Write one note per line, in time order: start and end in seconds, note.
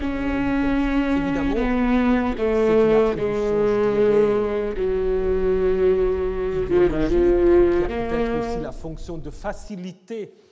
0.00 1.56 C#4
1.56 2.35 B3
2.38 3.17 A3
3.17 4.75 G#3
4.77 6.69 F#3
6.69 6.89 F3
6.90 7.09 D#3
7.09 7.88 F3
7.88 8.67 A#3